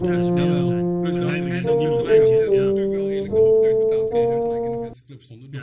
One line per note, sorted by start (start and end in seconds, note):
0.00 1.63 F3
1.63 2.04 A#3
2.07 2.46 A3
2.46 3.28 G3
3.30 4.11 A3
4.11 4.93 A#3